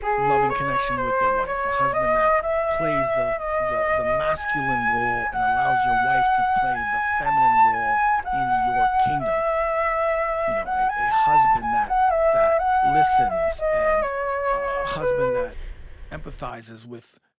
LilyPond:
\new Staff \with { instrumentName = "flute" } { \time 4/4 \tempo 4 = 124 gis'4 cis''4 c''4 cis''4 | dis''4 e''2 dis''4~ | dis''4 gis''2 fis''4~ | fis''2 gis''4 a''4 |
gis''4 fis''2 e''4~ | e''2 fis''8 gis''8 a''4 | gis''8 fis''8 e''4 fis''4. e''8 | dis''4 cis''2 b'4 | }